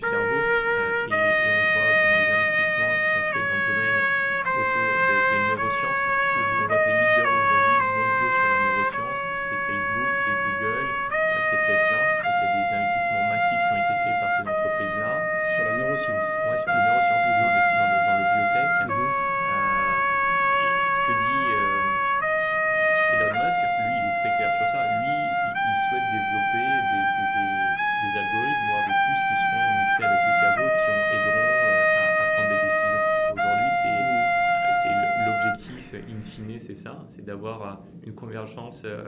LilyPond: \new Staff \with { instrumentName = "trumpet" } { \time 4/4 \tempo 4 = 54 ais'4 dis''2 cis''4 | c''4 cis''4 dis''8 cis''8 c''4 | cis''2 dis''4 f''4~ | f''4 dis''2 f''4~ |
f''4 cis''2. | dis''4 f''2 g''4~ | g''4 gis''4 g''4 f''8 dis''8~ | dis''2 f''2 | }